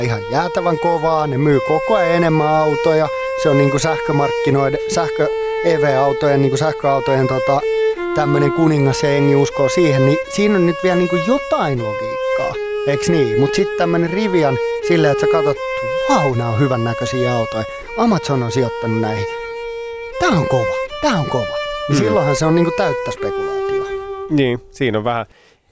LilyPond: \new Staff \with { instrumentName = "violin" } { \time 4/4 \tempo 4 = 79 ais'2 c''4 ais'4 | c''4 ais'4 a'2~ | a'4 ais'8 c''8 a'8 f'4 ais'8~ | ais'8 c''4 cis''2 c''8~ |
c''8 gis'2 ais'4 gis'8~ | gis'8 c''4 cis''2 ais'8~ | ais'2~ ais'8 c''4 d''8~ | d''4 c''8 b'4 g'4. | }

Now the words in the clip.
ihan jäätävän kovaa, ne myy koko ajan enemmän autoja, se on niinku sähkömarkkinoiden, sähkö EV-autojen, niinku sähköautojen tota, tämmöinen kuningas ja jengi uskoo siihen, niin siinä on nyt vielä niinku jotain logiikkaa. Eikö niin? Mutta sitten tämmöinen Rivian silleen, että sä katsot, wow, nämä on hyvän näköisiä autoja. Amazon on sijoittanut näihin. Tämä on kova, tämä on kova. Niin mm. silloinhan se on niinku täyttä spekulaatio. Niin, siinä on vähän